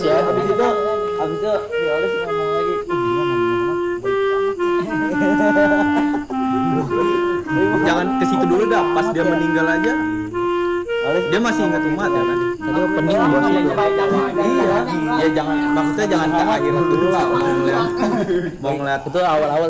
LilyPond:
\new Staff \with { instrumentName = "clarinet" } { \time 4/4 \tempo 4 = 105 gis'2. ais'4 | gis'4 f'2 g'4 | f'8 dis'8 d'2 c'4 | f'4 dis'4 c'4 f'4 |
dis'2 f'4 ais'4 | dis'4 f'4 dis'4 d'4 | g'4 f'4 dis'4 d'4 | dis'4 f'2. | }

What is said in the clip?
ya. habis itu habis itu si Olis ngomong lagi oh gila Nabi Muhammad baik banget ya. Jangan ke situ dulu dah. Pas dia ya. meninggal aja Olis dia masih ingat umat ya kan. Tadi opening bos itu. iya jangan- ya jangan maksudnya jangan ke akhirat dulu lah mau ngeliat mau ngeliat Itu awal-awal